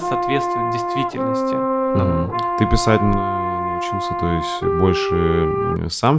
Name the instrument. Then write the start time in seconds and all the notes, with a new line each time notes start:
trombone
0.00 F4
1.13 C4
2.30 F4
4.61 G4